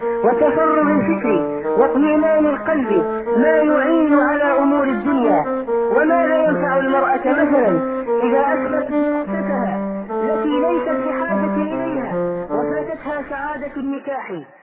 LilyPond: \new Staff \with { instrumentName = "bassoon" } { \time 4/4 \tempo 4 = 149 ais2 g4 d4 | dis4 gis2 a4 | ais4 c'4 d'4 e'4 | f'8 e'8 d'8 c'8 ais4 c'4 |
f4 f'4 d'4 c'4 | ais4 c'4 d'4 g4~ | g4 a4 b4 c'4 | g4 c4 f4 d4 | }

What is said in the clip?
وتفرغ الفكر واطمئنان القلب ما يعين على أمور الدنيا وماذا ينفع المرأة مثلا إذا أثبتت دراستها التي ليست بحاجة إليها وفاتتها سعادة النكاح